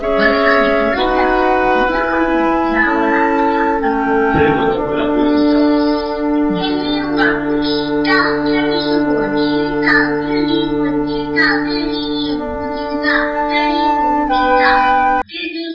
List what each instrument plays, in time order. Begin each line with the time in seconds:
0.00 bassoon C#4, clarinet G#4, oboe C#5, flute E5
0.92 bassoon D#4, clarinet F#4, oboe B4, flute F#5
1.87 bassoon E4, clarinet E4, flute G#5
2.83 bassoon C#4, oboe A4, flute A5
3.78 bassoon A3, clarinet C#4, flute G5
4.74 bassoon D4, clarinet D4, flute F#5
6.66 bassoon D3
12.37 bassoon D4
13.33 flute A5
14.28 bassoon B3, oboe B4, flute G5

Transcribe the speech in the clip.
我的手你会的，不用你教了。这里我都会了，不用你教。这里我不知道，这里我知道，这里我知道，这里也不知道，这里我不知道，这里